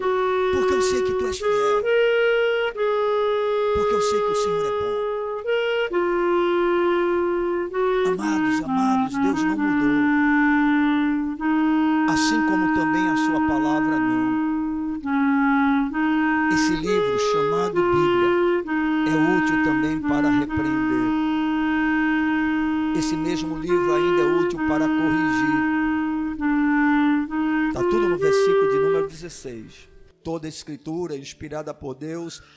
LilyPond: \new Staff \with { instrumentName = "clarinet" } { \time 4/4 \tempo 4 = 66 fis'4. gis'8 ais'4 gis'4~ | gis'2 ais'8 f'4.~ | f'8 fis'8 dis'8 c'8 cis'16 dis'16 d'4.~ | d'8 dis'2.~ dis'8~ |
dis'8 cis'4 dis'4 gis'4 f'8~ | f'8 dis'4. d'8 dis'4.~ | dis'2 f'4 dis'4~ | dis'4 d'4 dis'8 f'8 g'4 | }